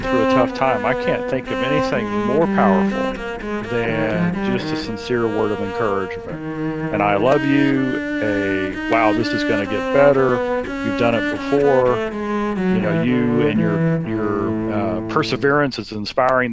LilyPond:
\new Staff \with { instrumentName = "cello" } { \time 4/4 \tempo 4 = 124 c'4 b2 c'4 | gis4 g4 c'8 ais8 gis8 ais8 | dis8 f8 g8 dis8 ais2~ | ais4 dis2 dis'4 |
d'2 dis'4 d'4 | c'4 b4 cis'4 d'8 cis'8 | b8 a8 gis4 fis8 e8 d4 | e4 a,2. | }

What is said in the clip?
through a tough time, I can't think of anything more powerful than just a sincere word of encouragement. And I love you. A wow, this is going to get better. You've done it before. You know, you and your your uh, perseverance is inspiring.